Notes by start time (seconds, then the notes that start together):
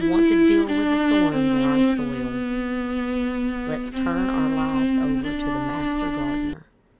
0.00 E4
0.68 D4
1.32 C4
1.96 B3
3.92 C4
5.24 D4